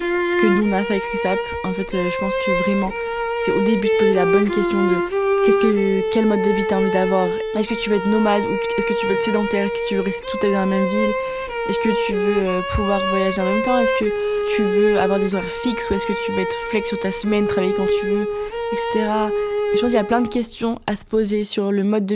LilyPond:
\new Staff \with { instrumentName = "violin" } { \time 4/4 \tempo 4 = 94 f'4 ais'2 c''4~ | c''8 ais'4. a'8 g'8 f'4 | g'4 a'2. | ais'1 |
c''2 ais'4 gis'8 cis''8~ | cis''4 c''4 gis'2 | ais'2. gis'4~ | gis'4 ais'4 gis'2 | }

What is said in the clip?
Ce que nous on a fait avec RISAP, en fait, je pense que vraiment, c'est au début de poser la bonne question de qu'est-ce que quel mode de vie tu as envie d'avoir? Est-ce que tu veux être nomade ou est-ce que tu veux être sédentaire, est-ce que tu veux rester toute ta vie dans la même ville? Est-ce que tu veux euh, pouvoir voyager en même temps? Est-ce que tu veux avoir des horaires fixes ou est-ce que tu veux être flex sur ta semaine, travailler quand tu veux, etc. Je pense qu'il y a plein de questions à se poser sur le mode de